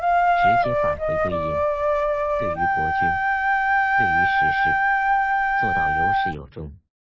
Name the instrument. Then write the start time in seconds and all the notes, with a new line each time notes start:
flute
0.00 F5
0.63 D5
0.98 D#5
1.30 D5
2.54 G5